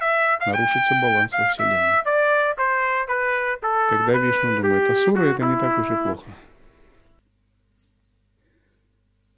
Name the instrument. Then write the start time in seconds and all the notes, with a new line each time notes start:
trumpet
0.00 E5
0.40 F5
0.52 G5
1.31 F5
1.58 E5
2.05 D5
2.57 C5
3.07 B4
3.62 A4
4.12 B4
4.63 G4
5.14 F#4
5.41 E4